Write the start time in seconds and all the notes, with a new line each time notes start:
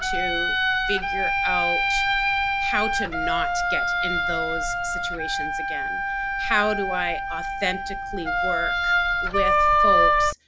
0.00 F#5
1.01 G5
3.11 F5
5.18 G5
8.25 F5
9.32 D5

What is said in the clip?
to figure out how to not get in those situations again. How do I authentically work with folks